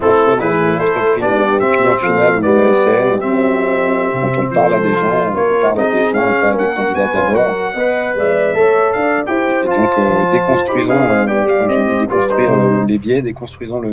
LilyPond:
<<
  \new Staff \with { instrumentName = "trumpet" } { \time 4/4 \tempo 4 = 149 a'4 b'4 c''4 d''4 | e''4 f''4 d''2 | e''2.~ e''16 c''8.~ | c''4~ c''16 cis''4 dis''4 f''8.~ |
f''16 fis''4 gis''4 fis''4.~ fis''16~ | fis''16 e''2 f''8. g''4 | a''2~ a''8 b''16 c'''16 f''4 | g''8 f''8 dis''4 d''8 c''4. | }
  \new Staff \with { instrumentName = "horn" } { \time 4/4 e'4 gis'4 a'4 g'4~ | g'4 a'4 g'2~ | g'2.~ g'16 a'8.~ | a'4~ a'16 ais'4 gis'4.~ gis'16~ |
gis'16 ais'4 b'4 ais'4 dis''8.~ | dis''16 d''4 cis''4 d''8. c''4~ | c''2. b'8 c''8 | d''4. c''8 b'4 g'4 | }
  \new Staff \with { instrumentName = "trombone" } { \time 4/4 c'4 e'2 d'4 | c'2 b2 | c'1~ | c'16 f'2 dis'4 cis'8.~ |
cis'8. fis'4 f'8 fis'4 b'8.~ | b'4~ b'16 a'4.~ a'16 g'4 | f'2~ f'8 g'8 gis'4 | g'2 f'8 dis'4. | }
  \new Staff \with { instrumentName = "tuba" } { \time 4/4 a4 e4 a4 b4 | c'4 f4 g2 | c'2~ c'16 c4 f8.~ | f4~ f16 ais4 c'4 cis'8.~ |
cis'16 ais4 b8 cis'8 fis4 b8.~ | b16 gis4 a4 d'8. e'4 | f'4 f4 f'8 dis'8 d'8 c'8 | b8 g8 c'4 g4 c4 | }
>>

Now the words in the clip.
qu soit dans une entreprise euh, client final ou une ESN, euh, quand on parle à des gens, on parle à des gens et pas à des candidats d'abord. et donc, déconstruisons, je crois que j'ai vu déconstruire le, les biais, déconstruisons le